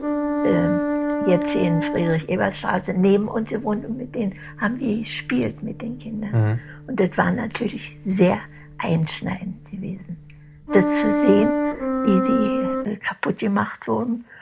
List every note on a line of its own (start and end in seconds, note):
0.00 2.14 D4
2.14 10.67 D3
10.67 11.74 D4
11.78 12.85 C4